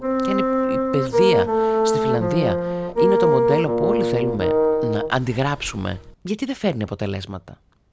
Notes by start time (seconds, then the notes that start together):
0.00 C4
1.11 A#3
1.45 A3
2.18 F3
2.95 A#3
3.64 A#2
4.38 D#3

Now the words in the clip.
και αν η παιδεία στη Φιλανδία είναι το μοντέλο που όλοι θέλουμε να αντιγράψουμε, γιατί δεν φέρνει αποτελέσματα.